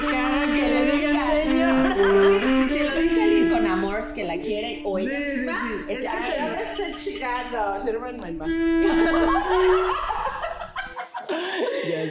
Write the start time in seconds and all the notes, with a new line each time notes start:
0.00 D4
1.44 C4
1.94 G3
2.42 C4
2.68 D4
2.94 E4
3.90 D4
8.45 E4
9.44 F#4